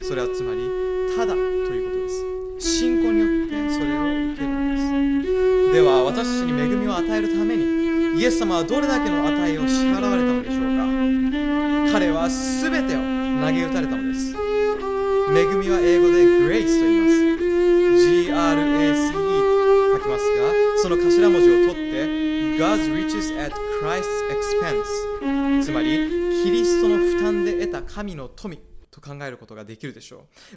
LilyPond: \new Staff \with { instrumentName = "viola" } { \time 4/4 \tempo 4 = 69 fis'2. e'4 | d'4 cis'4 fis'4 b4 | e'2 d'4 c'8 b8 | c'4 d'4 c'2~ |
c'8 gis'8 g'4 f'4 e'4 | f'4 d'4 g'4 gis'4 | f'4 dis'2 gis'4~ | gis'4 cis'8 dis'8 f'2 | }